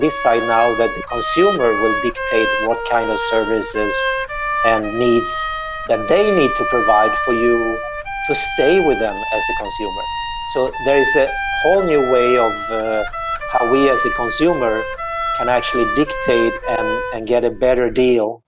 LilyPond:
\new Staff \with { instrumentName = "oboe" } { \time 4/4 \tempo 4 = 112 cis''2 dis''4 cis''4 | c''4 ais'2 c''4 | d''4 dis''2 d''4~ | d''2. g''4~ |
g''4 a''4 ais''2 | a''4 g''4 e''2 | f''8 e''8 d''2 c''4 | e''4 d''4 c''4 b'4 | }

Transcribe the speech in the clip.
this side now that the consumer will dictate what kind of services and needs that they need to provide for you to stay with them as a consumer. So there is a whole new way of uh, how we as a consumer can actually dictate and, and get a better deal